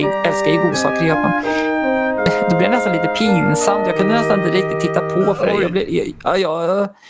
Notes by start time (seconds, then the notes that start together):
0.00 G3 G4 D5 A#5
0.72 C4 D#5 G#5
1.07 D4 F4 F5
1.43 D#4 A#4 G5
1.81 C4 C5
2.16 G#3 F5
3.23 A#3 D4 A#4
3.59 D#5
3.91 D#3 G4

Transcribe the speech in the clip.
älskar, ju godsaker i Japan. Då blev det nästan lite pinsamt. Jag kunde nästan inte riktigt titta på för. Jag, blev, jag, jag,